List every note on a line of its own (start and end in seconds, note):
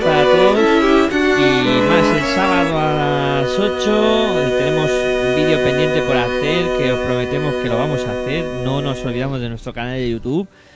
0.00 0.54 B3
0.00 0.55 F#4
0.00 0.55 B4
0.00 0.55 D5
0.54 1.09 C#4
0.54 1.12 E4
0.54 0.81 A4
0.54 1.10 E5
0.81 1.08 G4
1.10 1.63 D4
1.10 2.16 D4
1.10 1.64 F#4
1.10 1.64 F#5
1.63 2.18 G#3
1.63 2.19 B4
1.63 2.75 E5
2.16 2.73 A#3
2.16 2.70 C#4
2.16 2.74 C#5
2.71 9.28 B3
2.71 9.25 F#4
2.71 9.28 B4
2.71 9.30 D#5